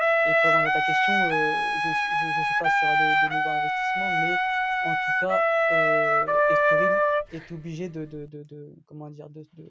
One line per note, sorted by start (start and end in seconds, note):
0.00 0.66 E5
0.66 1.30 F#5
1.30 2.62 G#5
2.63 3.29 G5
3.30 5.28 F#5
5.28 6.26 E5
6.26 7.25 D5